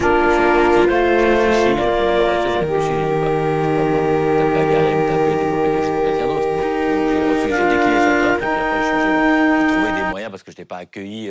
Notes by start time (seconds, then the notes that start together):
0.00 A#3 D4 F4 A#4
0.86 A3 F4 C5
1.77 A#3 A#4 D5
2.61 D#3 G4 D#5
6.62 D#4
7.49 D4 F4 F5
8.39 D#4 G5